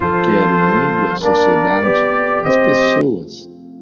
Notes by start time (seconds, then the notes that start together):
0.00 F3 F4 A4 C5
1.20 A#3 D4 A#4 D5
1.82 B3 G4 D5
2.43 C4 C5 D#5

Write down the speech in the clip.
quer o mundo, a sociedade, as pessoas